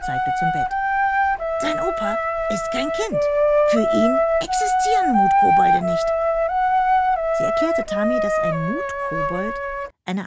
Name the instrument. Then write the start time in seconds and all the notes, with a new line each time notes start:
flute
0.00 F#5
0.69 G5
1.38 E5
3.11 D5
3.75 E5
4.45 F#5
5.12 G5
5.80 E5
6.48 F#5
7.15 E5
7.87 D#5
8.52 C#5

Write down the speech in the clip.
zeigte zum Bett. Dein Opa ist kein Kind. Für ihn existieren Mutkobolde nicht. Sie erklärte Tami, dass ein Mutkobold eine